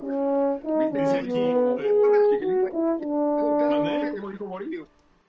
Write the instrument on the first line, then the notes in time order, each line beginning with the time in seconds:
horn
0.00 C#4
0.64 D#4
0.90 C#4
1.21 B3
1.80 G#4
2.40 F#4
2.72 E4
2.99 D4